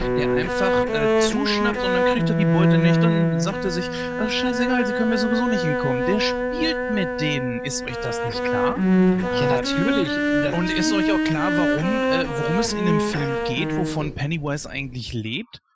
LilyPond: \new Staff \with { instrumentName = "cello" } { \time 4/4 \tempo 4 = 137 b,4 b4 a4 gis4 | b4 e2. | b1~ | b1~ |
b2 ais4 b4 | fis4 b4 cis'4 d'4 | dis'2 d'4 c'4 | ais4 gis4 ais4 dis4 | }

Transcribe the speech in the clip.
der einfach äh, zuschnappt und dann kriegt er die Beute nicht. Dann sagt er sich, scheißegal, sie können mir sowieso nicht hinkommen. Der spielt mit denen. Ist euch das nicht klar? Ja, natürlich. Das Und ist euch auch klar, warum, äh, worum es in dem Film geht, wovon Pennywise eigentlich lebt?